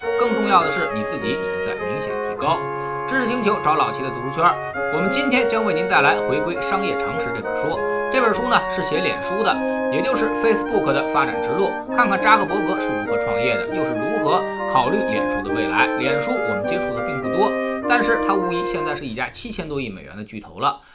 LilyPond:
<<
  \new Staff \with { instrumentName = "trumpet" } { \time 4/4 \tempo 4 = 101 fis''4 f''8 dis''2~ dis''8 | cis''2.~ cis''8 dis''8 | f''4 fis''2 f''4~ | f''8 fis''8 gis''4 ais''4 gis''4~ |
gis''2 g''2 | gis''4 g''4 f''4 g''8 gis''8 | ais''4 gis''4 g''4 f''4 | g''8 f''8 dis''4 d''4 c''4 | }
  \new Staff \with { instrumentName = "horn" } { \time 4/4 cis''2. c''4 | gis'1 | cis''2 c''4 gis'4 | ais'8 c''8 cis''2. |
c''4 ais'2. | c''4 ais'8 c''8 d''4 dis''4~ | dis''8 d''8 c''4 ais'8 c''8 d''4~ | d''4 c''4 ais'2 | }
  \new Staff \with { instrumentName = "trombone" } { \time 4/4 ais'4 gis'4 ais'4 gis'8 fis'8 | f'2.~ f'8 fis'8 | gis'4 ais'4 dis'4 cis'4~ | cis'8 dis'8 f'4 fis'4. f'8 |
dis'4 f'4 dis'4 d'4 | dis'8 f'8 g'8 gis'8 ais'4. gis'8 | g'8 f'8 dis'8 f'8 g'8 a'8 ais'8 gis'8 | g'2 f'2 | }
  \new Staff \with { instrumentName = "tuba" } { \time 4/4 ais8 c'8 cis'4 fis4 gis4 | cis1 | cis'8 c'8 ais4 gis4 cis'4 | ais4 gis4 fis4 cis'4 |
c'4 d'4 dis'4 ais4 | c'8 d'8 dis'4 ais4 dis'4 | g4 c'8 d'8 dis'4 ais4 | b4 c'4 d'8 dis'8 f'4 | }
>>